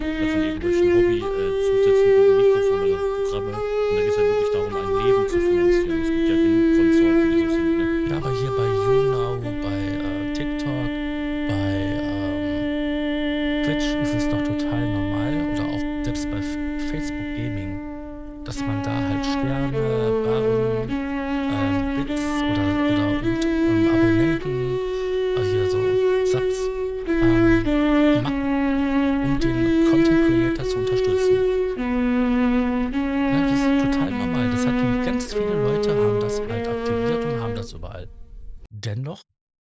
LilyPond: \new Staff \with { instrumentName = "viola" } { \time 4/4 \tempo 4 = 51 dis'8 f'8 g'2 gis'4 | g'8 f'8 e'2 g'4 | d'1~ | d'2.~ d'8. cis'16~ |
cis'8. a4 cis'4 d'4 e'16~ | e'8. fis'2~ fis'16 e'8 d'8 | cis'4 e'4 fis'4 b4 | cis'4 b4 gis4 ais4 | }